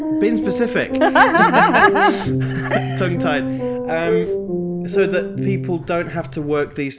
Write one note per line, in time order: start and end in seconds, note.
0.00 0.43 D#4
0.43 0.87 B3
0.89 1.33 C4
1.33 1.78 F3
1.79 2.24 G3
2.25 3.14 C3
3.14 3.58 C4
3.58 4.03 B3
4.05 4.25 A3
4.25 4.47 G3
4.47 4.92 F3
4.92 5.35 G3
5.35 5.80 C3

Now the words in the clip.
being specific, tongue tied, um, so that people don't have to work these